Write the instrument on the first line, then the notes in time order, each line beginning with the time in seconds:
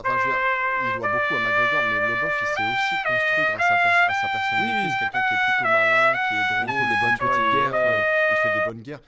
trumpet
0.03 C5
1.02 D5
2.55 G5
3.04 D#5
3.58 F5
4.08 G5
5.13 F#5
5.64 E5
6.14 F#5
6.67 G#5
7.19 C#5
7.72 D#5